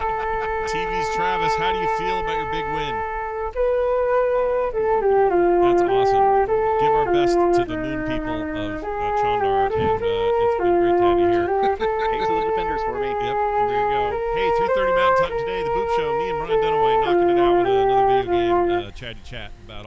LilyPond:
\new Staff \with { instrumentName = "flute" } { \time 4/4 \tempo 4 = 102 a'1~ | a'2 b'2 | a'8 g'8 f'4 g'4 a'4 | f'4 dis'2 gis'4 |
g'8 a'8 ais'4 f'4. g'8 | a'2 gis'2 | ais'4 c''4 ais'2 | a'4 f'4 g'4 f'4 | }